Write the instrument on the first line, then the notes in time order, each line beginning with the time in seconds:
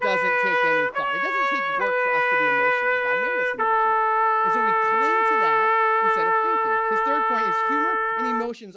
trumpet
0.00 B4
0.94 C#5
1.80 B4
3.58 A4